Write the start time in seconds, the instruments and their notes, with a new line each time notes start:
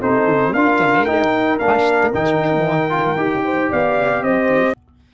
0.00 tuba C4, trombone D#4, horn A4, trumpet C5
0.53 tuba D4, trombone F4, horn A#4, trumpet F5
1.05 tuba D#4, trombone D#4, trumpet G5
1.58 tuba A#3, trombone D4, trumpet F5
2.14 tuba D#3, trombone D#4, trumpet G5
2.89 trombone F4
3.16 tuba D#4, trombone G4
3.43 horn C5
3.70 tuba B3, horn D5, trumpet F5
4.22 tuba C4, horn C5, trumpet D#5